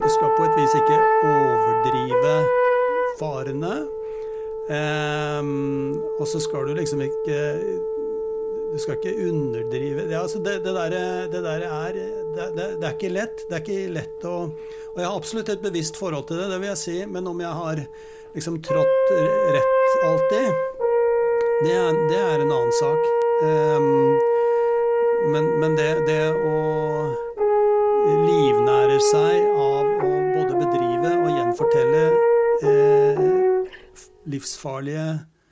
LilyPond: \new Staff \with { instrumentName = "horn" } { \time 4/4 \tempo 4 = 57 a'2 b'4 a'4~ | a'1~ | a'1~ | a'1~ |
a'4.~ a'16 c''2 ais'16~ | ais'1~ | ais'2 gis'2~ | gis'8 fis'8 f'4 ais'4 gis'8 fis'8 | }